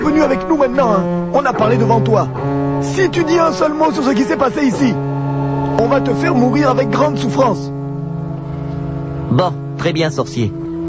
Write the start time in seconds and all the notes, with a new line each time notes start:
0.02 F#3
0.76 F3
1.57 C3
2.38 C#3
3.18 F#3
3.94 G#3
4.75 C#3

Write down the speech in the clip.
venu avec nous maintenant. hein. On a parlé devant toi. Si tu dis un seul mot sur ce qui s'est passé ici, on va te faire mourir avec grande souffrance. Bon, très bien, sorcier.